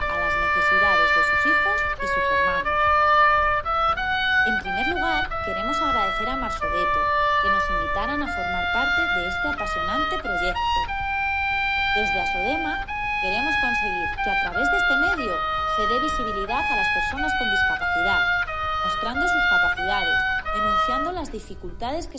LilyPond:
\new Staff \with { instrumentName = "oboe" } { \time 4/4 \tempo 4 = 91 d''2. cis''4 | d''4. e''8 fis''4 g''8 fis''8 | e''2 d''2~ | d''8 f''2 dis''4 f''8 |
ais''8 g''2. gis''8~ | gis''4. g''8 f''4 dis''4~ | dis''4 gis''4 fis''4 f''4 | dis''4 f''4 fis''4 dis''4 | }